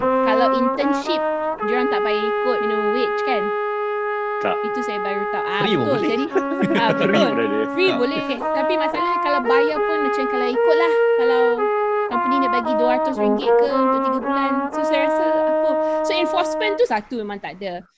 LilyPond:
\new Staff \with { instrumentName = "trombone" } { \time 4/4 \tempo 4 = 114 c'4. cis'8 dis'4 gis'4~ | gis'1~ | gis'1 | cis'1 |
dis'4 f'4 ais'8 gis'4. | ais'2 gis'4 f'4 | dis'4 gis8 ais8 c'4 cis'4 | dis'1 | }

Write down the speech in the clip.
kalau internship diorang tak payah ikut minimum wage kan? Tak. Itu saya baru tahu. Ah, Free betul. boleh. Jadi, ah, betul. Free, boleh. Free boleh. Tapi masalahnya kalau bayar pun macam kalau ikut lah. Kalau company nak bagi RM200 ke untuk 3 bulan. So saya rasa apa. So enforcement tu satu memang tak ada.